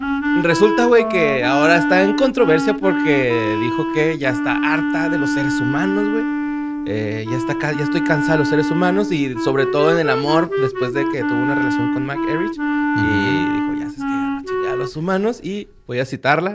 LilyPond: \new Staff \with { instrumentName = "clarinet" } { \time 4/4 \tempo 4 = 129 cis'8 d'8 e'4 a4 d'4~ | d'4 cis'4 d'4 e'4~ | e'4 d'2.~ | d'2.~ d'8 e'8~ |
e'8 d'2.~ d'8 | e'8 fis'8 g'8 a'8 e'8 g'8 fis'8 e'8 | d'2 e'4 d'4~ | d'2 cis'4 fis'4 | }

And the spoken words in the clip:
Resulta, güey, que ahora está en controversia porque dijo que ya está harta de los seres humanos, güey. Eh, ya, está, ya estoy cansada de los seres humanos y sobre todo en el amor después de que tuvo una relación con Mac Erich. Y dijo, ya sabes que a la chingada los humanos. Y voy a citarla.